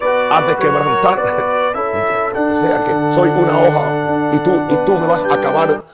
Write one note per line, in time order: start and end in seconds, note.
0.00 0.57 B3
0.00 1.74 F#4
0.00 0.86 B4
0.00 0.57 D5
0.57 1.16 F#3
0.57 1.16 C#5
0.86 1.15 A#4
1.16 1.74 B3
1.16 1.75 B4
1.16 1.74 D5
1.74 2.32 C#4
1.74 2.32 E4
1.74 4.66 A4
1.74 2.32 E5
2.33 5.81 D4
2.33 2.89 D4
2.33 5.23 F#5
2.89 4.06 D3
4.06 4.64 D4
4.67 5.24 B3
4.67 5.81 B4
5.23 5.81 G3
5.23 5.81 G5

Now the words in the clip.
has de quebrantar. O sea que soy una hoja y tú, y tú me vas a acabar